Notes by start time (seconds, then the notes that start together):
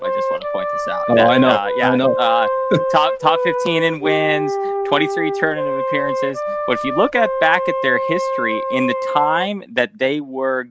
0.00 C5
0.41 D5
1.20 C5
1.61 B4
2.00 C5
3.18 B4
3.97 G4
5.54 C5
6.32 D5
7.12 C5